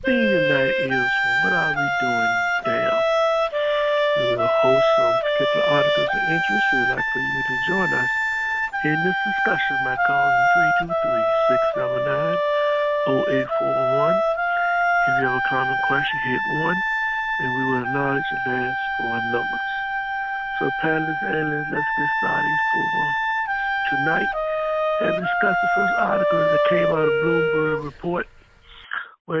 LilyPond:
\new Staff \with { instrumentName = "clarinet" } { \time 4/4 \tempo 4 = 69 c''4 g''4 f''4 e''4 | d''4 e''4 d''4 g''4 | a''2 g''4. f''8~ | f''8 e''4 d''2 e''8~ |
e''8 f''4 g''4 a''4.~ | a''8 g''2.~ g''8~ | g''4 a''2 g''4 | dis''4 f''4 d''4 ais'4 | }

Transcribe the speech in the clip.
theme tonight is What Are We Doing Down? We will host some particular articles of interest. We'd like for you to join us in this discussion by calling 323-679-0841. If you have a common question, hit 1, and we will acknowledge the last four numbers. So panelists, analysts, let's get started for tonight and discuss the first article that came out of Bloomberg Report where